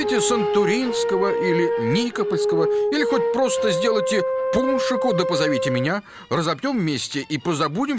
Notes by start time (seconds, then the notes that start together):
0.00 G#4
0.85 A#4
2.13 G#4
2.96 A#4
3.38 C5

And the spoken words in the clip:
Сантуринского или Никопольского, или хоть просто сделайте пуншику, да позовите меня, разопьем вместе и позабудем